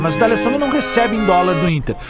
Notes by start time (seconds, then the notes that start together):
0.00 G#3 D#4 C5 G#5
0.59 C4 G#4 D#5 F#5
1.13 C#4 C#5 F5
1.45 D#5